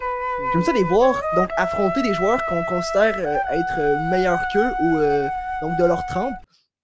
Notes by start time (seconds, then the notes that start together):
0.00 B4
0.99 C#5
1.21 D#5
1.49 E5
3.23 F#5
3.34 G5
3.43 F#5